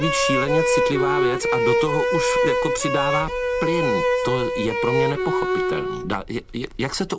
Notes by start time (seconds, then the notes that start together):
0.00 C#5
0.46 B4
0.93 F#4
1.41 A#4
1.85 B4
2.79 C#5
3.27 B4
4.67 A#4
5.15 F#4